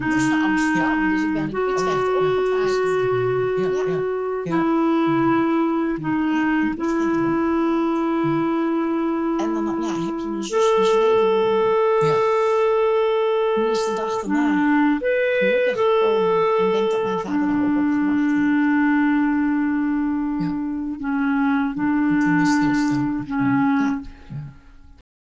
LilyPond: \new Staff \with { instrumentName = "clarinet" } { \time 4/4 \tempo 4 = 80 dis'2 fis'2~ | fis'2 e'2 | dis'4 e'2.~ | e'2 a'2~ |
a'2. d'4 | b'4 a'2 d'4~ | d'1 | cis'4 d'2 cis'4 | }